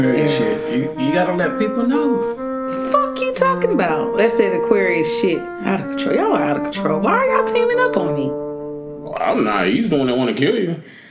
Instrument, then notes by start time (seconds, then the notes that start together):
bassoon
0.00 D#3
0.94 D#4
1.41 C4
1.91 A#3
2.35 C4
3.37 F3
3.85 A#3
5.31 F4
5.79 C#4
6.25 D4
6.73 G3
7.25 A3
7.68 D3